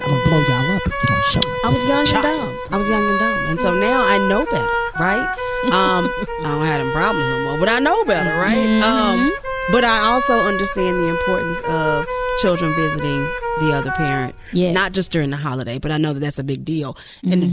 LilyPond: \new Staff \with { instrumentName = "oboe" } { \time 4/4 \tempo 4 = 134 b'2 cis''4 b'4~ | b'2 cis''2 | b'2 ais'4 fis'4 | b'2 ais'2~ |
ais'2 gis'4 c''4 | cis''4 c''4 cis''2 | b'2 ais'4 b'4 | cis''4 b'4 ais'4 fis'4 | }